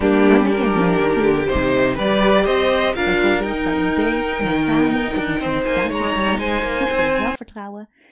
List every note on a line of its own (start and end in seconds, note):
0.00 0.72 G3
0.00 0.47 A#3
0.00 0.45 D4
0.00 0.50 G4
0.47 1.45 D4
0.47 1.94 G4
0.47 1.46 A#4
0.73 0.97 F3
0.99 1.23 D#3
1.23 1.48 D3
1.46 1.98 C3
1.46 1.97 D#4
1.46 1.96 C5
1.94 2.47 G3
1.94 2.95 G4
1.94 2.43 B4
1.94 2.45 D5
2.44 2.96 C4
2.44 2.93 C5
2.44 2.94 D#5
2.95 3.44 D4
2.95 3.44 F4
2.95 5.41 A#4
2.95 3.41 F5
3.41 4.42 D#4
3.41 7.35 D#4
3.41 5.63 G5
4.42 4.90 D#3
4.90 5.15 D#4
5.17 5.40 D4
5.40 5.64 C4
5.40 5.89 C5
5.65 5.90 A#3
5.65 5.89 G#5
5.89 6.14 G#3
5.89 6.38 C#5
5.89 6.39 A#5
6.15 6.38 G3
6.38 6.62 G#3
6.38 7.35 C5
6.38 7.35 G#5
6.62 6.86 A#3
6.89 7.35 C4